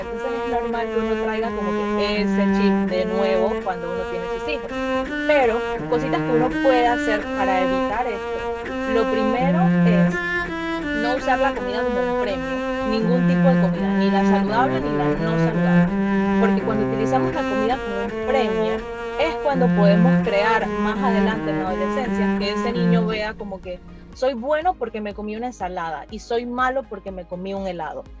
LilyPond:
\new Staff \with { instrumentName = "cello" } { \time 4/4 \tempo 4 = 83 ais4 a4 gis4 g4 | a4 ais4. c'8 d'8 ais8 | dis4 dis'8 d'8 c'4 ais4 | c'4 f4 f'8 e'8 d'8 c'8 |
b4 c'4 f4 g4 | c8 d8 e8 f8 g4 c4 | c'8 ais8 a4 ais4 f4 | ais8 gis8 g8 dis8 gis8 g8 gis8 f8 | }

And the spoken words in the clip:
Entonces es normal que uno traiga como que ese chip de nuevo cuando uno tiene sus hijos. Pero cositas que uno puede hacer para evitar esto. Lo primero es no usar la comida como un premio, ningún tipo de comida, ni la saludable ni la no saludable. Porque cuando utilizamos la comida como un premio, es cuando podemos crear más adelante en la adolescencia que ese niño vea como que soy bueno porque me comí una ensalada y soy malo porque me comí un helado.